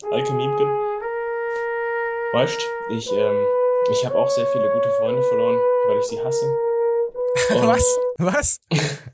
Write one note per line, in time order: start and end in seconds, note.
0.02 1.01 G#4
1.01 3.04 A#4
3.06 4.07 B4
4.07 5.06 C#5
5.06 6.07 B4
6.09 7.10 A#4
7.14 8.16 B4